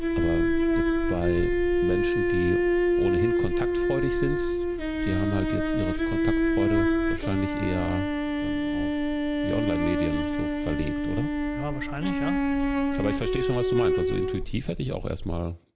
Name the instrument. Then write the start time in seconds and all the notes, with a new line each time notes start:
viola
0.00 E4
1.20 F4
4.78 D#4
5.97 E4
7.21 D4
12.00 C#4
13.21 F#4